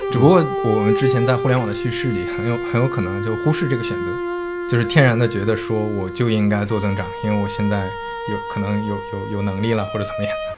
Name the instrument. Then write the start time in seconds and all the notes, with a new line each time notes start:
violin
0.00 G4
1.58 F4
6.68 A#4
9.77 D#5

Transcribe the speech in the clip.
只不过我们之前在互联网的叙事里，很有很有可能就忽视这个选择，就是天然的觉得说我就应该做增长，因为我现在有可能有有有能力了或者怎么样。